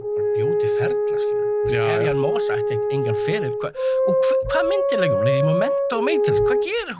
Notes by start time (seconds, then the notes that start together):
0.00 G#4
3.74 C5
4.45 C#5
5.92 G#4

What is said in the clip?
bara bjóti ferla skilur, veist, Já, Kerry já. Moss ætti ekki engan feril. Hva, og hva, hvað myndir leikur hún, leiði Momento og Matrix, hvað gerir